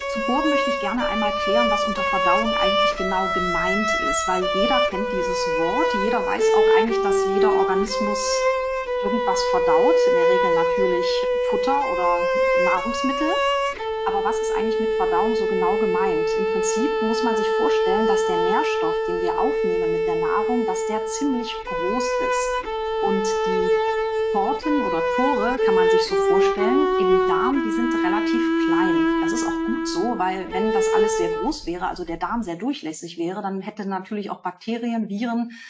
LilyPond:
\new Staff \with { instrumentName = "violin" } { \time 4/4 \tempo 4 = 61 cis''4 d''4 cis''8 d''8 e''4~ | e''8 d''8 b'4. a'8 g'4 | c''4 b'2. | c''4 cis''4 a'2~ |
a'1~ | a'2 b'4 a'4~ | a'4 b'4 a'8 g'8 fis'4 | e'2. a'4 | }